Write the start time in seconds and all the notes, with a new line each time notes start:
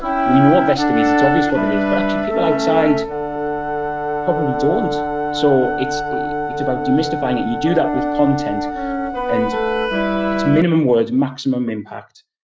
0.00 C#4 E4 G5
0.75 D4 A4 F#5
1.53 G3 B4 E5
2.27 A3 C#4 A4
3.05 D3 D4 F#5
7.62 D4
8.73 C#4
9.13 B3 B4
9.50 A3
9.90 G3 E4 E5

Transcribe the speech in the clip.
we know what vesting is. It's obvious what it is, but actually, people outside probably don't. So it's it's about demystifying it. You do that with content, and it's minimum words, maximum impact.